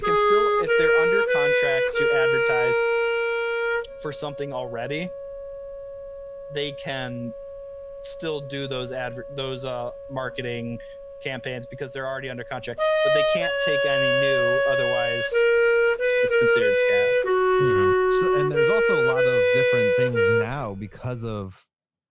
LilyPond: \new Staff \with { instrumentName = "clarinet" } { \time 4/4 \tempo 4 = 94 gis'4 ais'4 b'4 ais'4~ | ais'2 cis''2~ | cis''1~ | cis''1~ |
cis''1 | dis''4 cis''2. | ais'4 b'8 ais'8 b'4 fis'4~ | fis'4 ais'4 b'4. ais'8 | }